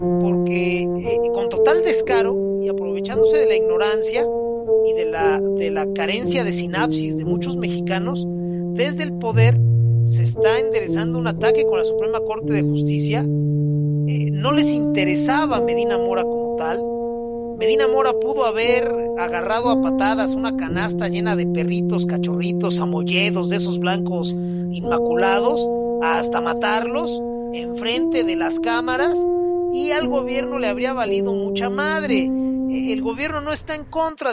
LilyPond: \new Staff \with { instrumentName = "tuba" } { \time 4/4 \tempo 4 = 58 f4 ais8 a8 g4 a4 | ais8 a8 g4 f8 dis8 f4~ | f4 ais,4 a8 e8 a4 | d2 d'4 ais4~ |
ais4 a4 ais4 c'4 | f1 | ais2. e'4 | f'4 b4 g4 c'4 | }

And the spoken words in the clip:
porque eh, con total descaro y aprovechándose de la ignorancia y de la, de la carencia de sinapsis de muchos mexicanos, desde el poder se está enderezando un ataque con la Suprema Corte de Justicia. Eh, no les interesaba Medina Mora como tal. Medina Mora pudo haber agarrado a patadas una canasta llena de perritos, cachorritos, amolledos, de esos blancos inmaculados, hasta matarlos, enfrente de las cámaras y al gobierno le habría valido mucha madre. El gobierno no está en contra